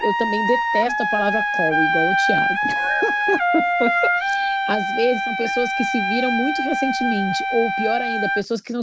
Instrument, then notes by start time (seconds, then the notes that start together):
trumpet
0.00 A#5
0.87 G#5
1.71 G5
2.55 G#5
3.39 F5
4.20 G5